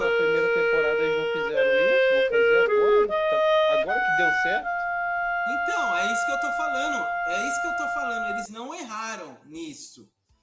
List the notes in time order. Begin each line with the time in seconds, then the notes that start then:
0.00 A#4
1.54 C5
2.30 A#4
2.67 G#4
3.08 D#5
3.86 F#5
4.62 F5